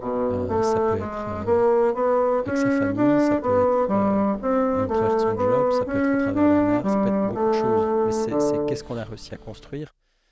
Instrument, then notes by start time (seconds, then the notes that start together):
bassoon
0.00 B2
0.47 A3
0.99 G#3
1.45 A#3
1.94 B3
2.45 C#4
2.96 D4
3.41 B3
3.87 G3
4.41 C4
4.88 A3
5.35 B3
5.86 C#4
6.34 D4
6.82 G3
7.34 A3
8.28 D3